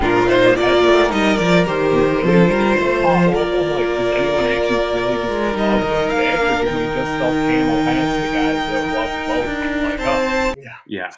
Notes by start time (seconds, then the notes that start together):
0.00 A#2 D4 F4 A#4
0.28 D#4 C5
0.55 A#3 F4 A#4 D5
0.84 A3
1.09 G3 D#4 D#5
1.36 F3 F4 D5
1.66 D#3 G4 C5
2.23 F3 F4 A4
2.48 G3 A#4
2.76 A3 C5
3.07 F3
3.32 A#3 A#4 D5
5.28 G#3
5.53 G3 D#4 D#5
5.82 D#3
6.09 A#3 F5
6.40 D4
6.65 D#3 D#4 G5
8.89 D#4
9.44 D4
9.97 C4 C5 A5